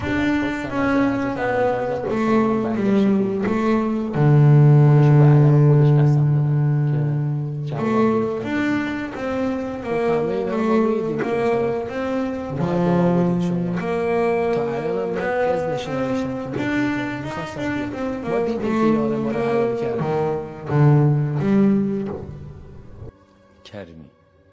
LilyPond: \new Staff \with { instrumentName = "double bass" } { \time 4/4 \tempo 4 = 87 d'4 cis'4 b4 a4 | g4 a4 d2~ | d2.~ d16 a8.~ | a16 d'4 c'4 ais4 a8.~ |
a16 ais4 c'4 f4.~ f16 | ais2 b4 c'4 | d'4 dis'8 d'8 c'8 ais8 a4 | ais4 dis4 d4 g4 | }